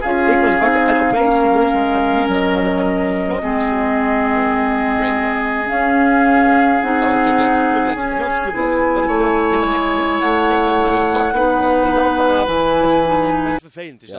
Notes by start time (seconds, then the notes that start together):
0.00 C#4 F4 G#4 F5
0.58 C4 D#4
1.14 A#3 C#4 A#4
1.73 G#3
2.28 F#3 D#5
3.40 G#3 C4 G#4
5.66 C#4 F5
6.81 C4 D#4 F#5
7.94 C#4 G#5
8.53 B3 E4
9.07 A3 C#5
9.63 G#3
10.20 A3 F#5
11.32 B3 D#4 B4
12.46 E3 E4 G#5
13.04 D#4